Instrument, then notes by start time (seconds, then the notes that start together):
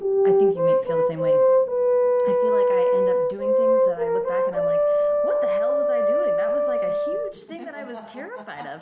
horn
0.00 G4
0.55 C5
0.85 B4
1.17 C5
1.67 B4
3.38 C5
3.97 A#4
4.23 C5
4.53 D5